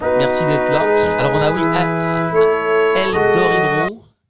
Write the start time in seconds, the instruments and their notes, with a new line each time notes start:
0.00 tuba B3, trombone D#4, horn F#4, trumpet B4
0.76 tuba G#3, horn G#4
1.55 tuba E3, trombone E4
2.31 tuba A3, horn A4, trumpet C#5
3.12 tuba G#3, trombone F#4, trumpet D#5
3.52 tuba F#3